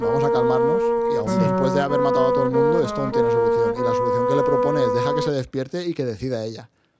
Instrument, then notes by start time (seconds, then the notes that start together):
bassoon
0.00 A#3
1.25 F#3
1.87 B3
2.52 A#3
2.82 G#3
3.11 A#3
3.74 B3